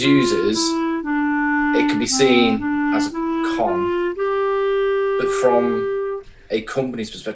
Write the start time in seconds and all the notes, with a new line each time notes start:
0.00 F4
0.52 E4
1.02 D4
2.08 C4
2.58 D4
3.10 E4
3.63 F4
4.15 G4